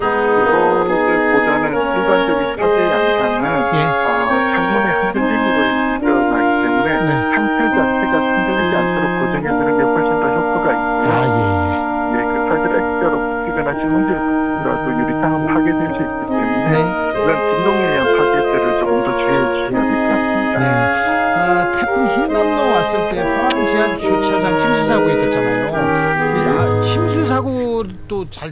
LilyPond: <<
  \new Staff \with { instrumentName = "clarinet" } { \time 4/4 \tempo 4 = 70 gis'2 cis''4 dis''4 | f''4 g''4 gis''4 f''4 | g''2 gis''4 f''4~ | f''1 |
g''2. dis''4~ | dis''4 f''8 dis''8 cis''4 dis''4 | f''2 dis''4 cis''4 | dis''8 cis''8 b'4 ais'8 gis'4. | }
  \new Staff \with { instrumentName = "oboe" } { \time 4/4 dis'4 gis'4 ais'4 c''4 | cis''2 c''4 ais'4~ | ais'4 c''2 ais'4~ | ais'1~ |
ais'2. gis'8 ais'8 | c''2 ais'4 gis'4~ | gis'4. ais'8 c''4 g'8 gis'8 | ais'4. gis'8 g'4 dis'4 | }
  \new Staff \with { instrumentName = "saxophone" } { \time 4/4 b4 dis'4 cis'4 gis'4~ | gis'4 ais'4 dis'4 f'4 | dis'2. d'4~ | d'1 |
dis'1 | gis'8 fis'8 f'2 dis'4 | cis'8 dis'8 f'8 g'8 gis'4 e'4 | dis'2 cis'8 b4. | }
  \new Staff \with { instrumentName = "tuba" } { \time 4/4 gis8 ais8 b4 ais4 gis4 | cis'4 c'8 ais8 c'4 d'4 | dis'4 c'4 f4 ais4~ | ais1 |
dis'4 dis4 dis'8 cis'8 c'8 ais8 | gis4 a4 ais4 c'4 | cis'2 gis4 ais8 gis8 | g8 dis8 gis4 dis4 gis,4 | }
>>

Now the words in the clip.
그거보다는 일반적인 파괴 양상은 예. 어, 창문의 흔들림으로 일어나기 때문에 네. 창틀 자체가 흔들리지 않도록 고정해 주는 게 훨씬 더 효과가 있고요. 아, 예, 예. 예, 그 사실 X자로 붙이거나 신문지를 붙이더라도 유리창은 파괴될 수 있기 때문에 네. 그런 진동에 의한 파괴들을 조금 더 주의해 주셔야 될것 같습니다. 네. 어, 태풍 흰남노 왔을 때 포항 지하 주차장 침수 사고 있었잖아요. 예. 아, 침수 사고도 잘